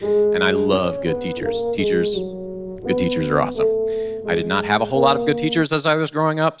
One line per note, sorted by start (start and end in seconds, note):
0.01 0.71 G#3
0.71 1.06 C#4
1.06 1.41 B3
1.43 1.77 A#3
1.77 2.12 G#3
2.12 2.83 F#3
2.85 3.55 B3
3.55 4.24 A3
4.24 4.93 G#3
4.93 5.63 A#3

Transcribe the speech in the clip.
And I love good teachers. Teachers, good teachers are awesome. I did not have a whole lot of good teachers as I was growing up,